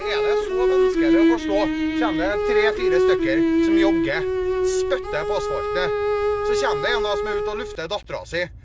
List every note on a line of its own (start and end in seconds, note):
0.00 0.45 G#4
0.48 0.93 F#4
0.94 1.38 E4
1.38 2.29 D#4
2.29 2.75 G#4
2.77 3.19 F#4
3.19 4.10 E4
4.12 5.03 F#4
5.03 7.75 G#4